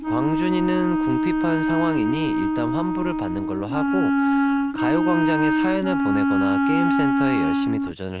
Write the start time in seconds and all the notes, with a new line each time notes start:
0.00 D#4
3.68 C#4
4.73 D#4
5.80 C#4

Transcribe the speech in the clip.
광준이는 궁핍한 상황이니 일단 환불을 받는 걸로 하고, 가요광장에 사연을 보내거나 게임센터에 열심히 도전을